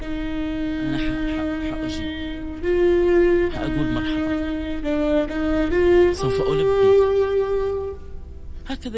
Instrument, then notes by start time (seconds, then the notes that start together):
viola
0.00 D#4
2.62 F4
3.52 D#4
4.83 D4
5.29 D#4
5.70 F4
6.17 G4